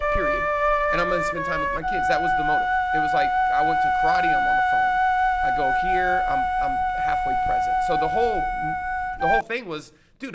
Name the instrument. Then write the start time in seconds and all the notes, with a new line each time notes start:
flute
0.00 D5
1.34 C#5
1.80 F#5
9.19 G5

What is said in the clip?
Period. And I'm going to spend time with my kids. That was the motive. It was like I went to karate. I'm on the phone. I go here. I'm I'm halfway present. So the whole the whole thing was, dude.